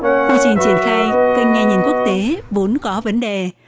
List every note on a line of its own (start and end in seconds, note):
0.00 0.55 A#3
0.00 0.55 C#4
0.00 0.55 C#5
0.00 0.55 F#5
0.55 1.09 F#3
0.55 2.20 F#4
0.55 0.82 B4
0.55 1.07 E5
0.82 1.08 A#4
1.07 2.20 B3
1.07 2.17 B4
1.07 2.16 D#5